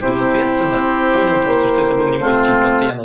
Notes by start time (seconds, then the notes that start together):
0.00 C3 E4 G4 C5
0.71 C4
1.46 A#3
2.19 A3 C4 F4